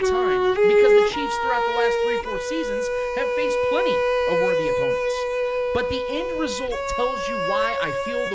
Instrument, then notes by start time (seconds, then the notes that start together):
violin
0.00 F#4
0.55 G#4
1.12 A#4
2.23 B4
6.71 C#5